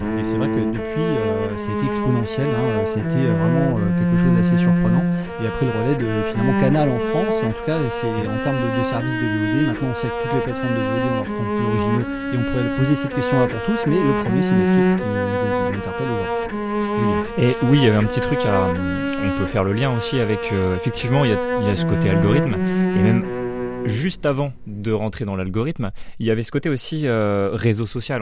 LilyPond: \new Staff \with { instrumentName = "cello" } { \time 4/4 \tempo 4 = 80 a,4 a4 gis4 a4 | e4 f2 ais4 | a8 g8 a4 ais4 c'4 | dis'4 ais4 c'4 gis4 |
cis'4. b8 ais8 gis8 fis4 | b4 ais4 gis4 ais4 | b4 cis'4 ais2 | b4 e4 fis4 b,4 | }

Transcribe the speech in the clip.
et c'est vrai que depuis, euh, ça a été exponentiel. Hein, ça a été vraiment euh, quelque chose d'assez surprenant. Et après le relais de finalement Canal en France, en tout cas, c'est en termes de, de services de VOD. Maintenant, on sait que toutes les plateformes de VOD ont leurs contenus originaux et on pourrait poser cette question-là pour tous. Mais le premier, c'est Netflix qui nous, nous interpelle aujourd'hui. Julien. Et oui, il y avait un petit truc à. On peut faire le lien aussi avec. euh, effectivement, il y, a, il y a ce côté algorithme. Et même juste avant de rentrer dans l'algorithme, il y avait ce côté aussi euh, réseau social,